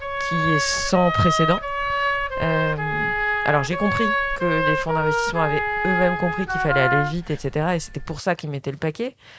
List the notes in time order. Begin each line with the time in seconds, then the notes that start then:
0.00 C#5
0.93 D#5
1.61 C#5
2.30 C5
2.77 G#4
3.71 C#5
4.39 C5
4.88 A#4
5.33 G#4
6.47 F#4
6.67 F4